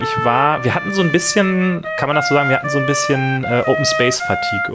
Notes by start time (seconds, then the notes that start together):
0.00 A4
0.51 D5
1.83 D#5
2.11 F5
2.63 D5
3.13 G5
3.42 F5
3.63 D#5
4.19 F5